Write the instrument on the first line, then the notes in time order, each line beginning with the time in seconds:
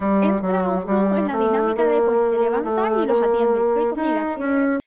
bassoon
0.00 G3
0.41 F#3
0.86 G3
1.32 A3
1.75 A#3
2.64 A3
3.07 A#3
3.95 D#4
4.38 C#4